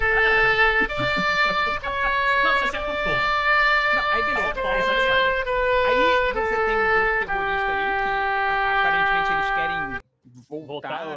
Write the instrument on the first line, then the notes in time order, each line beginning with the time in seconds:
oboe
0.00 A4
0.88 D5
1.82 C#5
2.73 D5
4.55 C5
5.45 B4
6.34 A4
7.27 G4